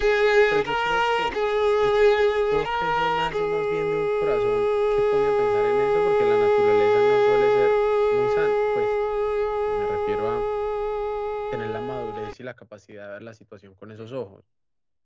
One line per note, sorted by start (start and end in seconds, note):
0.00 0.64 G#4
0.65 1.31 A#4
1.34 2.65 G#4
2.65 3.31 A#4
3.32 12.32 G#4